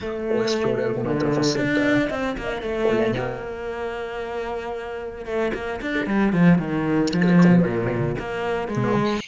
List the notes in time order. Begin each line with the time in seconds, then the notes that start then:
0.00 A3
1.04 D3
1.56 D4
2.10 C4
2.37 A#3
2.62 A3
3.17 A#3
5.25 A3
5.54 A#3
5.81 D4
6.06 G3
6.33 F3
6.58 D#3
7.12 F3
7.63 A#2
8.18 A#3
8.67 G#3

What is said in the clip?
o explore alguna otra faceta, o le añada el Call Me By Your Name, ¿no?